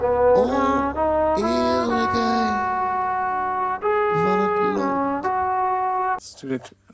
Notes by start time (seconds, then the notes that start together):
0.00 B3
0.48 C#4
0.95 D#4
1.41 E4
1.90 F#4
3.82 G#4
4.76 C#4
5.23 F#4